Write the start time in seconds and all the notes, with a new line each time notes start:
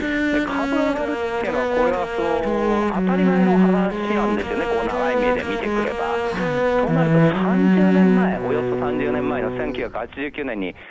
0.00 D4
0.48 C#4
0.97 A#3
1.45 B3
1.94 A#3
2.44 G#3
2.93 F#3
3.89 G#3
4.42 A#3
4.90 B3
5.40 A#3
5.63 G#3
5.87 A#3
6.38 B3
6.87 E3
7.34 F#3
8.33 B2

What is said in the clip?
で、株上がるっていうのは、これはそう、当たり前の話なんですよね、こう長い目で見てくれば。はい、となると、30年前、およそ30年前の1989年に